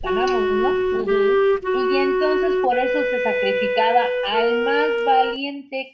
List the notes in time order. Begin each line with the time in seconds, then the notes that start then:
0.03 F#4
1.05 G4
1.62 F#4
2.68 B4
4.31 A#4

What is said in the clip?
ganamos, ¿no? Y entonces por eso se sacrificaba al más valiente